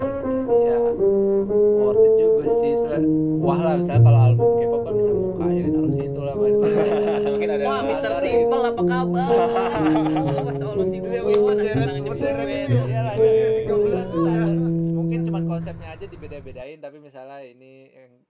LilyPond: \new Staff \with { instrumentName = "tuba" } { \time 4/4 \tempo 4 = 123 cis'8 c'8 ais4 g4 gis4 | a4 ais4 dis4 f4 | ais,4 ais4 gis8 fis8 f8 dis8 | cis4 gis2. |
cis'4 ais4 f4 ais4 | dis4 cis4 fis4 gis4 | cis4 cis'4 b,4 a4 | gis8 fis8 e2. | }